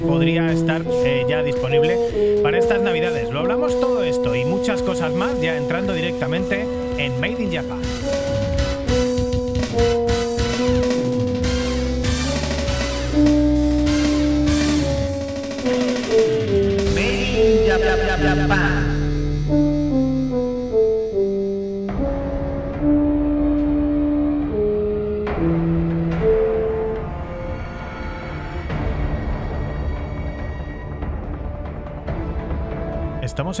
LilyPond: \new Staff \with { instrumentName = "tuba" } { \time 4/4 \tempo 4 = 71 e4 b4 ais8 gis8 ais4 | b1~ | b4. cis'4 b4 ais8~ | ais8 b2 cis'4 d'8~ |
d'4. cis'4 b8 a8 g8~ | g8 a4 d4. d'8 c'8 | b8 a8 g4 cis'4 d'4~ | d'4 gis4 e4 a4 | }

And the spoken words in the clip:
podría estar eh, ya disponible para estas navidades. Lo hablamos todo esto y muchas cosas más ya entrando directamente en Made in Japan. Estamos